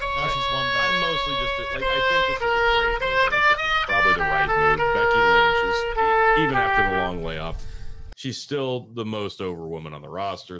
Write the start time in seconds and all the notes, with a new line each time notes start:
0.00 C#5
1.80 C5
2.40 A#4
3.01 C5
3.31 D5
3.57 D#5
3.88 D5
4.18 G4
4.47 A4
4.77 A#4
5.95 A4
6.53 G4